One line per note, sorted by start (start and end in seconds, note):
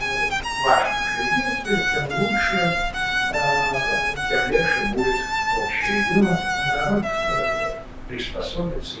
0.00 0.30 G#5
0.30 0.41 G5
0.43 0.84 A#5
0.84 1.64 G#5
1.64 2.05 F#5
2.10 2.92 F5
2.93 3.33 F#5
3.33 3.73 A5
3.73 4.14 G#5
4.16 4.51 F#5
4.51 4.93 G#5
4.98 5.80 A5
5.80 6.22 G#5
6.22 7.02 F#5
7.02 7.85 E5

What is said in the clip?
важных людей, тем лучше, э, тем легче будет общее дело, а народ э, приспособится,